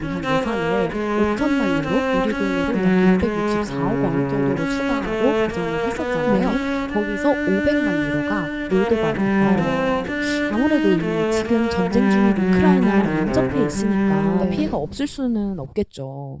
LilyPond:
\new Staff \with { instrumentName = "cello" } { \time 4/4 \tempo 4 = 131 cis'8 c'8 ais4 gis4 cis'4 | c'4 cis'4 fis4 gis4 | cis2 cis'4 a4 | ais4 b4 cis'4 d'4~ |
d'2. ais8 a8 | g4 c'4 d'4 dis'4 | a4 ais4 g4 fis4 | g8 dis8 c8 d8 g2 | }